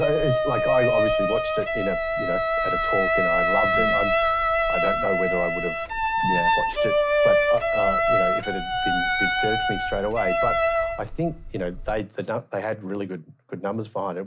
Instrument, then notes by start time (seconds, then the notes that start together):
violin
0.00 D#5
1.66 E5
5.89 A5
6.75 D5
7.61 E5
8.42 F#5
10.16 E5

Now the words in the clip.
It's like I obviously watched it in a you know at a talk and I loved it. Mm. I'm I don't know whether I would have yeah. watched it but uh, uh, you know, if it had been been served to me straight away. But I think you know they the, they had really good good numbers behind it.